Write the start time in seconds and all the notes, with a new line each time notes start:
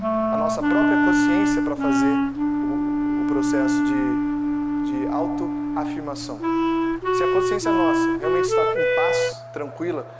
0.00 A3
0.59 D4
1.75 C#4
2.32 D4
6.40 E4
7.02 F#4
7.61 E4
8.20 F#4
8.48 A4
8.74 B4